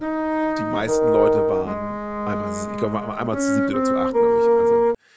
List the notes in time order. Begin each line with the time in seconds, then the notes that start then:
0.00 D#4
0.86 D#3
1.65 G#3
3.31 C#4
3.71 C4
4.12 A#3